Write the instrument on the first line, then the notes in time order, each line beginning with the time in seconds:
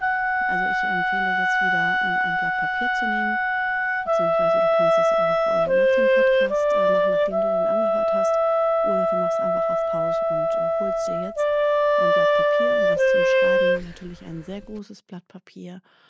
clarinet
0.00 F#5
4.05 E5
5.66 C5
6.49 D5
7.30 E5
11.35 D5
12.96 C5